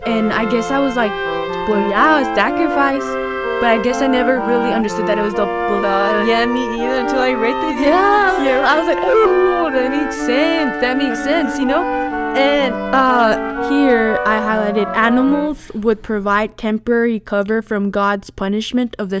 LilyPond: <<
  \new Staff \with { instrumentName = "flute" } { \time 4/4 \tempo 4 = 124 f''2 g''4 a''4 | g''4 f''4 e''2 | f''4 g''4 a''4 f''4 | ais''2 g''4 a''4 |
ais''4 g''4 a''4 g''4~ | g''4 fis''2. | g''4 fis''4 e''2 | fis''4 d''4 cis''4 b'4 | }
  \new Staff \with { instrumentName = "oboe" } { \time 4/4 c''1~ | c''4. b'8 c''2~ | c''4 ais'4 a'4 d''4~ | d''2 ais'4 dis''4 |
d''4 c''2 d''4 | a'1 | b'4 fis'4 b'4 a'8 g'8 | fis'2~ fis'8 e'8 dis'4 | }
  \new Staff \with { instrumentName = "clarinet" } { \time 4/4 a'2 g'4. f'8 | e'4 f'4 g'2 | c'8 d'8 e'4 f'2~ | f'2 g'2 |
f'4 g'4 f'2 | e'4 d'2.~ | d'2. cis'4~ | cis'4 b4 ais4 b8 dis'8 | }
  \new Staff \with { instrumentName = "bassoon" } { \time 4/4 f2~ f8 e8 f8 g8 | a4 d'4 c'4 ais4 | a4 g4 f4 ais4~ | ais2 dis'8 d'8 c'4 |
d'4 e'4 f'4 b4 | cis'4 d'2 cis'4 | b4 a4 g4 a4 | ais4 b4 fis4 gis8 fis8 | }
>>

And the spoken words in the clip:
And I guess I was like, well, yeah, a sacrifice. But I guess I never really understood that it was the blood. yeah, me either until I read the Yeah, I was like, oh, that makes sense. That makes sense, you know. And uh, here I highlighted animals would provide temporary cover from God's punishment of the